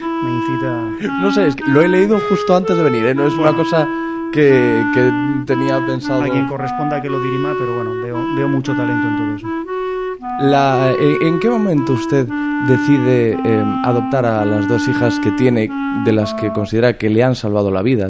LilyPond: \new Staff \with { instrumentName = "clarinet" } { \time 4/4 \tempo 4 = 115 e'2 cis'4 dis'4 | gis'4 a'4 e'2~ | e'8 d'2 e'4 d'8 | cis'8 b4 fis'2 e'8~ |
e'8 d'4. e'8 fis'4 b8~ | b8 fis'2 e'4 d'8~ | d'4. c'2 d'8~ | d'2 cis'4 a4 | }